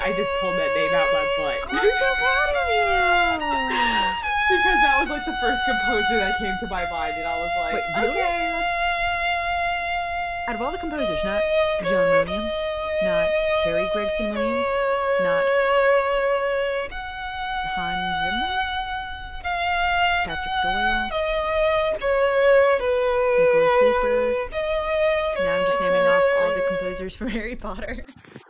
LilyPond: \new Staff \with { instrumentName = "violin" } { \time 4/4 \tempo 4 = 71 cis''2 fis''4 f''4 | ais''4 gis''4 fis''2 | f''1~ | f''4 dis''4 cis''8 dis''4.~ |
dis''4 cis''2. | fis''2. f''4 | fis''4 dis''4 cis''4 b'4~ | b'4 dis''4 cis''2 | }